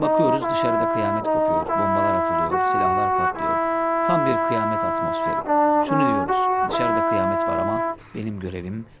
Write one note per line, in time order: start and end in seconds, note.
0.00 0.41 D#4
0.41 1.23 E4
1.23 1.65 D#4
1.68 2.50 E4
2.50 3.34 F#4
3.35 5.44 E4
5.45 5.86 D4
5.86 6.27 C#4
6.27 6.69 F#4
6.72 7.97 E4